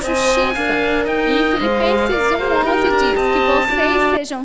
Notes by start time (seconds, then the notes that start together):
0.00 C4 C5 D#5 G#5
0.54 D4 A#4 F5
1.04 D#4 D#5 G5
1.60 G#3 C5 F5
2.09 A#3 A#4 D5
2.39 G#4 C5
2.61 D#4 G4 A#4 G5
2.88 D4 A#5
3.15 C4 D#5 A5
3.68 D4 F#4 D5